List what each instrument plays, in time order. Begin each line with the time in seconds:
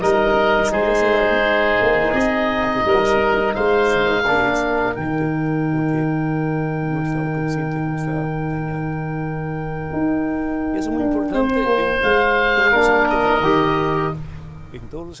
0.00 tuba G3, trombone D#4, oboe A#4 D#5
0.71 tuba G#3, oboe G#4 C5
1.80 tuba A#3
2.13 tuba C4, oboe D#5
2.84 tuba G3, oboe A#4
3.54 tuba G#3, oboe C5 F5
4.22 tuba A#3, trombone D4, oboe A#4
4.94 tuba D#3, trombone D#4, oboe G5
9.92 tuba D#4
10.99 tuba D4
11.32 tuba C4, oboe C5
11.64 tuba A#3
12.02 tuba G#3, oboe F5
12.71 tuba A#3, trombone D4, oboe A#4
13.09 oboe D#5
13.40 tuba D#3, trombone G4